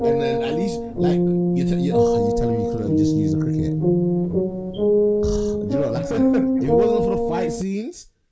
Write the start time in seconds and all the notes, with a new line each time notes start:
0.00 A#3
0.97 F3
1.90 A#3
2.85 D#3
3.82 F3
4.33 F#3
4.77 G#3
5.69 C#4
6.16 C4
6.67 A#3